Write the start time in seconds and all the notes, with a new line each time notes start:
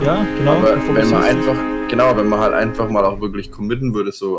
0.00 G#3 C4 D#4 G#4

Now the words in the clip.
Ja, genau. Aber wenn man einfach, genau, wenn man halt einfach mal auch wirklich committen würde, so